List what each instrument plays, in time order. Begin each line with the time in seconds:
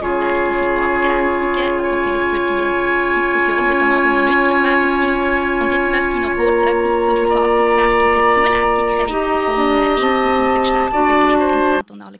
0.00 bassoon C#3, clarinet F4, oboe G#4, flute C#5
1.79 oboe C#5, flute G#5
3.64 bassoon C#4
6.36 bassoon A#3, flute A#5
7.29 oboe D5
9.07 bassoon D#4, clarinet G4, oboe D#5
9.56 bassoon D4
9.99 bassoon C4, flute A5
10.92 bassoon D4, clarinet F#4, oboe D5
11.39 oboe C5